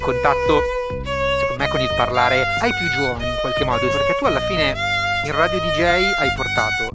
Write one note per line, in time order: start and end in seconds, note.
0.00 1.04 B4
1.05 1.58 C#5
1.59 2.12 D#5
2.14 2.63 F5
2.63 3.16 F#5
3.19 3.70 D#5
3.70 4.23 C#5
4.24 4.74 D#5
4.74 5.27 F5
5.32 5.84 D#5
5.84 6.36 F5
6.36 6.90 F#5